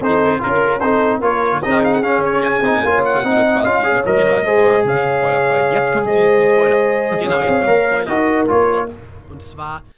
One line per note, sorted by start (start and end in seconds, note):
0.00 0.40 C4
0.00 0.38 D#4
0.00 0.40 A4
0.00 0.42 C5
0.38 0.79 F4
0.38 0.81 A#4
0.38 0.80 A#4
0.46 0.81 C#4
0.80 1.21 C4
0.80 1.21 D#4
0.80 1.19 A4
0.80 1.20 C5
1.19 1.61 A#3
1.19 1.62 F4
1.19 1.59 A#4
1.19 1.62 C#5
1.61 2.02 C4
1.61 2.03 D#4
1.61 2.82 G#4
1.61 1.82 D#5
1.83 1.93 F5
1.93 2.02 F#5
2.02 2.60 C#4
2.02 2.63 C#4
2.02 2.23 F5
2.24 2.43 C#5
2.43 3.03 G#5
2.60 2.80 C4
2.60 2.84 D#4
2.83 3.23 A#3
2.83 3.23 F4
2.83 3.24 C#5
3.04 3.64 F#5
3.23 3.63 C4
3.23 3.64 D#4
3.23 3.84 D#5
3.64 4.04 C#4
3.64 3.83 F4
3.64 4.04 F5
3.83 4.04 G#4
3.83 4.44 C#5
4.05 4.46 F#3
4.05 4.46 A#4
4.05 4.86 D#5
4.44 4.84 G#3
4.44 7.66 G#4
4.44 4.84 C5
4.84 6.05 C#3
4.84 6.07 C#5
4.84 6.05 F5
6.05 7.23 G#3
6.05 7.26 C5
6.05 7.26 D#5
7.23 7.44 C#4
7.23 8.06 C#5
7.23 8.05 F5
7.48 7.68 C4
7.66 8.08 A#3
7.66 8.06 A#4
8.05 8.48 D#4
8.05 8.47 F#4
8.05 8.87 A#4
8.05 8.46 D#5
8.47 8.92 A#3
8.47 8.88 F4
8.47 8.90 C#5